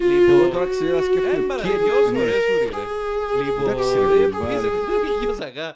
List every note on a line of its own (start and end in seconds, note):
0.00 0.51 F4
0.53 1.61 F#4
1.64 2.15 G#4
2.15 2.69 A#4
2.72 3.77 G#4
3.77 4.31 G4
4.32 5.39 G#4